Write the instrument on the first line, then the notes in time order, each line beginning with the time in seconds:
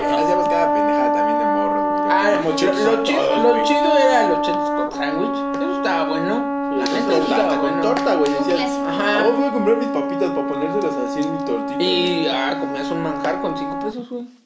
trombone
0.00 D4
2.46 C#4
3.27 D4
4.93 C#4